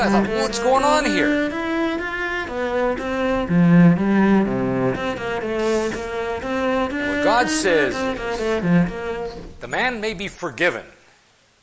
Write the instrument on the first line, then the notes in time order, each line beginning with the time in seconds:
cello
0.00 G3
0.25 A3
0.49 A#3
0.77 C4
1.01 D4
1.50 E4
1.99 F4
2.47 B3
2.98 C4
3.48 F3
3.97 G3
4.45 C3
4.95 C4
5.17 A#3
5.41 A3
5.94 A#3
6.42 C4
6.90 D4
7.38 D#4
7.66 D4
7.92 C4
8.16 A#3
8.38 A3
8.62 F3
8.87 A#3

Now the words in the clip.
I thought, what's going on here? And what God says is, the man may be forgiven,